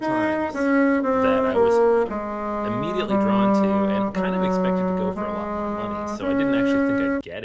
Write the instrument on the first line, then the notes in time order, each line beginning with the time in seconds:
bassoon
0.00 D#4
0.53 C#4
1.03 C4
1.54 A#3
2.09 G#3
3.08 G3
4.14 F#3
5.14 G#3
6.21 C#4